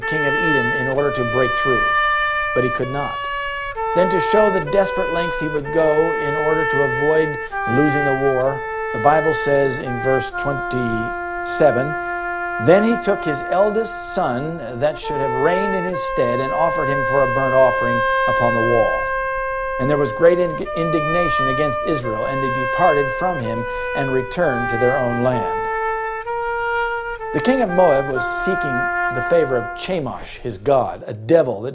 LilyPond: \new Staff \with { instrumentName = "oboe" } { \time 4/4 \tempo 4 = 64 a'4 d''2 cis''4 | a'4 b'4 a'2 | g'4 a'4. g'8 f'4~ | f'1 |
a'4 c''2.~ | c''2 d''4. c''8~ | c''4 b'4 g'4 a'4 | ais'4 a'8 g'8 f'2 | }